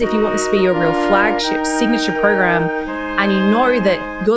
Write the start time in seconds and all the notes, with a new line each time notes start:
0.00 D#4 F#4 A#4 D#5
0.70 D4 F4 F5
1.41 D#4 G5
2.13 D#3
2.85 G#3 C5 G#5